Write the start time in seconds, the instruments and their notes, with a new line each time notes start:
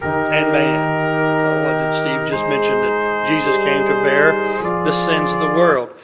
0.00 tuba D#3, trombone D#4, horn G4, trumpet A#4
2.30 tuba G#3, horn G#4, trumpet C5
3.43 tuba G3
4.60 tuba F3, trombone F4, trumpet D5